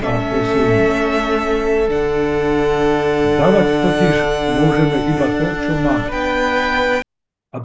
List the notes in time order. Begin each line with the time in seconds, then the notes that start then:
0.00 A3 C#4 A4 E5
1.88 D3 D4 F#5
5.20 D4
6.08 B3 B4 G5